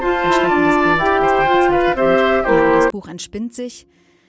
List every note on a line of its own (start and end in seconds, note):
0.00 0.98 F4
0.00 0.26 F4
0.00 0.48 C5
0.00 0.97 A5
0.28 0.51 E4
0.48 0.97 D4
0.48 1.20 D5
0.97 1.45 E4
0.97 1.46 G4
0.97 1.71 G5
1.22 1.70 C5
1.45 1.93 F4
1.45 1.94 F4
1.71 1.95 B4
1.71 1.95 F5
1.94 2.42 C4
1.94 2.44 G4
1.94 2.42 C5
1.94 2.44 E5
2.42 2.90 A#3
2.42 2.90 E4
2.42 2.90 G4
2.42 2.90 C5